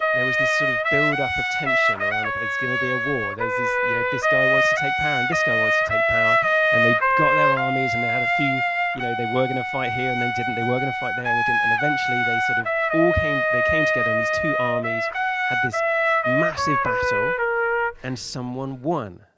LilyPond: \new Staff \with { instrumentName = "trumpet" } { \time 4/4 \tempo 4 = 107 dis''4. e''8 fis''4 e''8 dis''16 fis''16 | cis''2 b'4. dis''8~ | dis''8 fis''4 dis''4 e''4 dis''8~ | dis''8 c''4 f''2~ f''8 |
fis''1 | gis''4 fis''4. e''8 dis''4~ | dis''2~ dis''8 e''8 fis''4 | e''4 dis''8 cis''8 b'4 ais'4 | }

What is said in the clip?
there was this sort of build up of tension around the place. It's going to be a war. There's these, you know, this guy wants to take power and this guy wants to take power. And they got their armies and they had a few, you know, they were going to fight here and they didn't. They were going to fight there and they didn't. And eventually they sort of all came, they came together and these two armies had this massive battle and someone won.